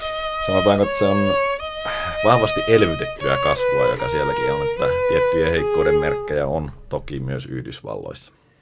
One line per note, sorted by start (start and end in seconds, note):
0.00 0.79 D#5
0.83 1.59 C#5
1.59 3.17 D#5
3.19 3.56 C#5
3.56 3.96 B4
3.98 4.76 A#4
4.76 5.55 B4
5.55 6.34 G#4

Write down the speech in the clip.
sanotaanko, että se on vahvasti elvytettyä kasvua, joka sielläkin on, että tiettyjä heikkouden merkkejä on toki myös Yhdysvalloissa